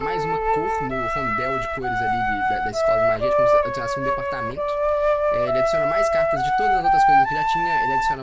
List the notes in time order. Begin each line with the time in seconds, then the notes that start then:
0.00 A4
0.89 E5
1.81 F#5
2.72 E5
3.19 D5
3.62 C#5
4.56 D5
5.46 E5
6.36 F#5
6.83 G5
7.24 A5